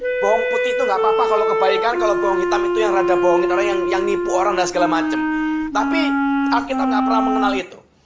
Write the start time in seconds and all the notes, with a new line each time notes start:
0.00 B4
0.94 A4
1.92 F4
4.74 D#4
5.71 C#4
6.68 C4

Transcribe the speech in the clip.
Bohong putih itu nggak apa-apa kalau kebaikan, kalau bohong hitam itu yang rada bohongin orang yang yang nipu orang dan segala macam. Tapi Alkitab nggak pernah mengenal itu.